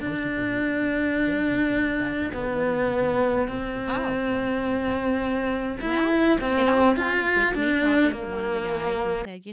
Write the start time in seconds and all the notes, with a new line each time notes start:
0.00 D4
2.33 B3
3.47 C4
5.80 E4
6.40 C4
6.95 F4
7.54 D4
8.11 A#3